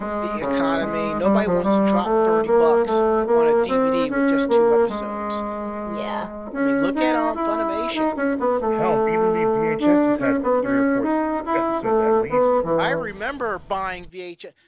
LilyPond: \new Staff \with { instrumentName = "bassoon" } { \time 4/4 \tempo 4 = 147 gis4 cis4 gis4 g8 f8 | g4 a4 ais4 a4 | ais4 c'4 cis'4 ais4 | gis1 |
cis'4 dis'4 e'4. dis'8 | cis'8 b8 a2. | d'4 cis'8 b8 cis'4 dis'4 | e'4 a4 b4 e4 | }